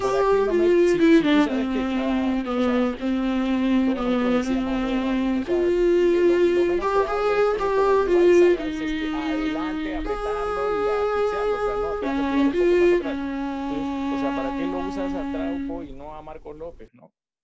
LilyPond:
\new Staff \with { instrumentName = "viola" } { \time 4/4 \tempo 4 = 121 g'4 f'4 e'8 d'8 c'4~ | c'4 b4 c'2 | b4 c'2 f'4~ | f'4.~ f'16 g'8 gis'4 g'8.~ |
g'16 f'4 dis'2~ dis'8.~ | dis'16 gis'2.~ gis'8.~ | gis'16 cis'4 f'4 cis'4.~ cis'16~ | cis'1 | }